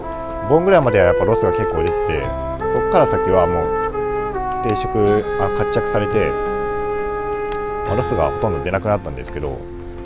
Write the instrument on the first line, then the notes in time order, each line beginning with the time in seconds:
trombone
0.00 E4
0.87 B4
1.30 A4
1.74 G#4
2.17 E4
2.59 A4
3.92 G#4
4.34 F#4
5.21 G#4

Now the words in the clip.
盆ぐらいまではやっぱロスが結構出ててそこから先はもう定植あ活着されてまあ、ロスがほとんど出なくなったんですけど、